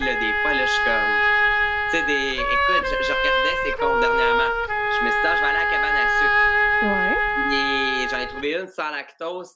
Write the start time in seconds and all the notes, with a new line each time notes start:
0.00 G#4
2.37 C#5
2.83 C5
3.78 A#4
4.67 G#4